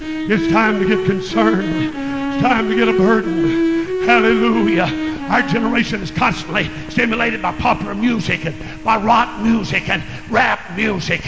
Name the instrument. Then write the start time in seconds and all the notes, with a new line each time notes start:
viola
0.00 D#4
0.34 E4
0.62 F#4
1.31 E4
1.59 D#4
1.93 C#4
2.58 F#4
3.23 E4
3.86 F#4
4.52 E4
4.84 D#4
5.17 C#4
5.81 D#4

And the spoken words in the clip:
It's time to get concerned. It's time to get a burden. Hallelujah. Our generation is constantly stimulated by popular music and by rock music and rap music